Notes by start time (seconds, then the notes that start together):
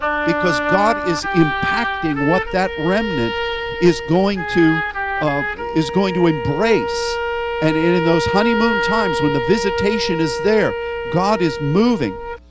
0.00 D4
1.22 G4
2.15 A4
2.45 A#4
4.35 G#4
4.94 G4
5.25 G#4
5.56 A#4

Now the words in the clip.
because God is impacting what that remnant is going to uh, is going to embrace. And in those honeymoon times when the visitation is there, God is moving.